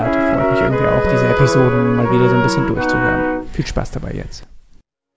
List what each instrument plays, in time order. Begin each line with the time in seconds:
0.00 bassoon C#4, clarinet E4, oboe G#4, flute E5
0.36 clarinet F#4, oboe A#4
0.68 bassoon G#3, clarinet G#4, oboe B4, flute D#5
1.03 bassoon F#3
1.36 bassoon E3, flute C#5
1.70 bassoon C#3
2.03 bassoon F#3, clarinet F#4, oboe A#4
2.41 clarinet E4
2.73 bassoon B2, clarinet D#4, oboe F#4, flute B4